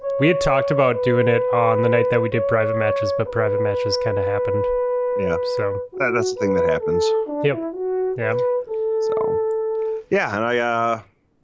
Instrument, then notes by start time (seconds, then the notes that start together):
horn
0.00 C#5
0.93 B4
2.31 C#5
3.25 B4
5.92 F#4
6.36 B4
6.80 A4
7.26 D4
7.52 E4
7.72 F#4
8.19 B4
8.67 A4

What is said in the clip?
we had talked about doing it on the night that we did private matches, but private matches kind of happened. Yeah, So that, that's the thing that happens. yep, yeah. So, yeah, and I uh,